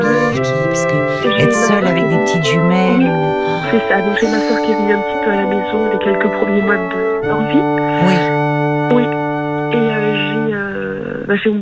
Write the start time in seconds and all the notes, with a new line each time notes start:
0.00 D3 F4 B4 D5
0.31 C3 G4 C5 E5
0.60 E3
0.89 D3
1.19 G3 B4
1.25 D5
1.51 F4 A4
1.81 C4 E4 G4 E5
2.09 B3 D4
2.41 A3 C4 A4
2.73 F#5
3.00 B3 D4 G4 G5
3.60 C#4 E4 A4
4.21 D4 F#5
5.11 C#4
5.41 B3 B4
5.73 A3
6.02 G3 E5
6.60 A3 C#4 A4
7.22 D3 D4 F#5